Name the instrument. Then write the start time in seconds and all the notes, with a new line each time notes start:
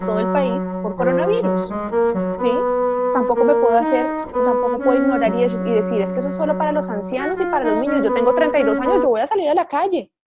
bassoon
0.00 F#3
0.98 F3
1.41 F#3
1.69 G#3
1.90 A#3
2.13 F#3
2.37 B3
3.34 A#3
3.79 D#4
4.32 B3
4.77 C#4
5.25 F#3
7.17 F#4
7.35 F4
7.63 D#4
7.84 C#4
8.05 B3
8.57 C#4
8.82 B3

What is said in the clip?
todo el país por coronavirus. ¿Sí? tampoco me puedo hacer, tampoco puedo ignorar y, decir, es que eso es solo para los ancianos y para los niños. Yo tengo 32 años, yo voy a salir a la calle.